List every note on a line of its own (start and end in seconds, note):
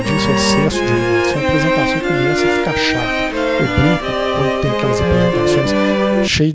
0.00 0.70 G3
0.00 0.70 A#3
0.00 0.69 C#5
0.00 0.66 A#5
0.69 1.01 G#3
0.69 1.34 F4
0.69 2.34 C5
0.69 1.36 G#5
1.01 1.34 A#3
1.34 2.00 C4
1.34 2.00 D#4
1.34 2.02 G5
2.00 2.66 D4
2.00 2.66 F4
2.00 2.66 F5
2.35 2.97 A#4
2.66 2.99 D#4
2.66 3.65 D#4
2.66 3.32 G5
2.97 3.30 D#5
3.03 3.30 C4
3.30 3.63 A3
3.30 3.64 C5
3.30 4.02 F5
3.64 3.99 B3
3.64 3.98 D4
3.64 4.63 D5
4.00 4.65 C4
4.00 4.66 G4
4.00 4.97 D#5
4.65 4.98 G#3
4.65 5.30 G#4
4.65 5.64 C5
4.97 5.31 F3
4.97 6.28 D5
5.30 5.63 D3
5.30 5.63 F4
5.63 6.28 G3
5.63 5.96 D4
5.63 6.28 B4
5.98 6.13 G4
6.13 6.28 F4